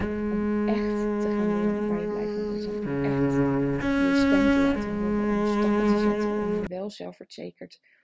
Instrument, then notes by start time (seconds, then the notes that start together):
cello
0.00 G#3
2.85 C#3
3.81 C#4
4.75 G#3